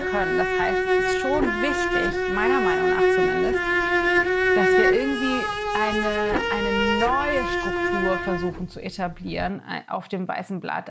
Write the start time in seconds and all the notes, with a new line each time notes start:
0.00 F#4
1.45 F4
2.13 F#4
3.54 F4
4.24 F#4
4.93 G#4
6.37 A#4
7.08 F4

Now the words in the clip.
können. Das heißt, es ist schon wichtig, meiner Meinung nach zumindest, dass wir irgendwie eine, eine neue Struktur versuchen zu etablieren äh, auf dem weißen Blatt,